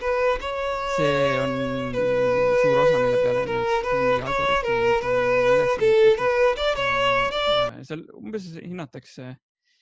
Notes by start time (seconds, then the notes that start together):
0.00 B4
0.40 C#5
1.93 B4
3.46 A#4
3.83 B4
4.26 C#5
4.63 A#4
5.01 B4
5.79 A4
6.17 B4
6.56 D5
6.75 C#5
7.30 D5